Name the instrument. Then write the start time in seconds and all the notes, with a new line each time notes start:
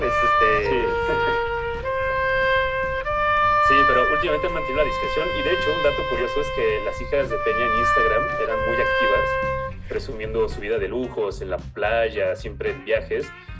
oboe
0.00 D5
0.63 A#4
1.83 C5
3.04 D5
4.25 C5
7.29 D5
8.49 C5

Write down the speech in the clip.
Es este... Sí. sí. pero últimamente han mantenido la discreción y de hecho un dato curioso es que las hijas de Peña en Instagram eran muy activas, presumiendo su vida de lujos en la playa, siempre en viajes.